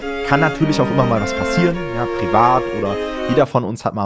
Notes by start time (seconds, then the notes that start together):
0.00 C#4 G#4 F5
0.59 G3 A#4 D#5
1.15 A3 C4 C5 F5
1.72 A#3 F4 A#4 C#5
2.83 C4 G#4 D#5
2.89 D#4
3.15 F#4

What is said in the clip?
Kann natürlich auch immer mal was passieren, ja, privat oder jeder von uns hat mal